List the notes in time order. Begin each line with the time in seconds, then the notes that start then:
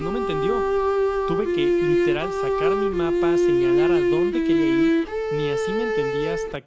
0.00 G4
1.45 F4
2.20 G4
2.92 F4
4.32 E4
5.07 A4